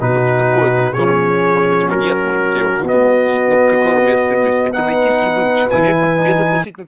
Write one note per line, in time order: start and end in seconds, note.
0.00 0.96 B2
0.00 0.93 D#4
0.00 0.92 F#4
0.00 0.93 B4
0.92 1.91 F3
0.92 2.84 C#4
0.92 1.87 G#4
0.92 1.88 C#5
1.89 2.82 F#3
1.89 4.76 F#4
1.89 2.85 A#4
2.82 5.68 B3
2.82 4.74 B3
2.82 4.73 D#5
4.73 5.69 D#4
4.73 6.64 B4
4.73 5.68 F#5
5.70 6.64 E3
5.70 6.17 E4
5.70 6.64 G#5
6.17 6.64 D#4